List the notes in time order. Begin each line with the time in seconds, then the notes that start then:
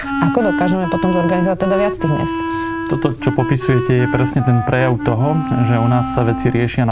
0.02 C#4
0.37 D4
0.80 E4
1.56 F#4
1.97 E4
3.17 D4
3.36 E4
3.57 F#4
3.93 D4
4.34 B3
4.74 E4
4.95 D4
5.15 C4